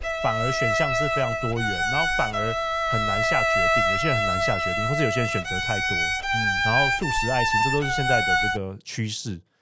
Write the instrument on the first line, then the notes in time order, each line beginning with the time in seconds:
violin
0.03 E5
1.55 F#5
2.32 E5
5.44 F#5
6.22 G5
7.02 A5
7.81 F#5